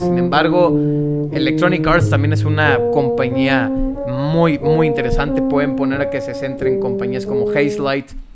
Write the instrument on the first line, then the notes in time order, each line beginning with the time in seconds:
tuba
0.00 F3
0.32 D#3
0.64 D3
1.31 D#3
1.98 G#2
2.64 A#3
3.31 C4
3.94 C#4
4.62 A#3
5.27 C4
5.93 C#4
6.61 G3
7.25 G#3